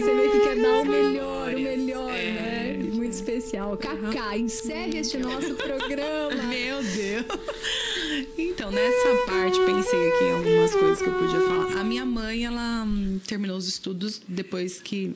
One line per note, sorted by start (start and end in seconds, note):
0.00 0.56 G#4
0.56 0.85 A4
0.85 1.14 G#4
1.14 8.71 A4
8.72 9.29 B4
9.30 9.85 F#4
9.85 10.42 B4
10.44 10.72 A4
10.72 10.99 G4
10.99 12.14 F#4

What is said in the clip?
Você vê que quer dar As o melhor, o melhor, É. né? Muito especial. Cacá, encerre este nosso programa. Meu Deus. Então, nessa parte, pensei aqui em algumas coisas que eu podia falar. A minha mãe, ela hum, terminou os estudos depois que.